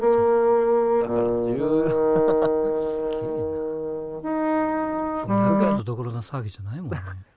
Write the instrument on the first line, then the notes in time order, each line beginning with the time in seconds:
bassoon
0.00 A#3
1.05 A#2
1.57 D#3
4.22 D#4
5.27 G3